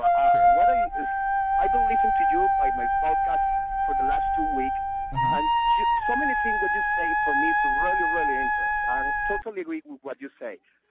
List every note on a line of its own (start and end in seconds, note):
0.00 0.85 F5
0.85 5.14 G5
5.14 5.99 A#5
5.99 9.42 G#5